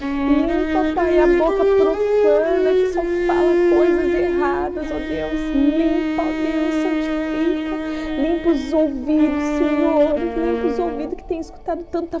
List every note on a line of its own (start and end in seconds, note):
0.00 0.48 C#4
0.48 0.96 D#4
0.97 1.45 F4
1.46 1.94 G4
1.94 2.42 G#4
2.45 2.92 F#4
2.92 4.80 F4
4.80 9.15 D#4
9.18 10.14 D4
10.15 11.12 A#3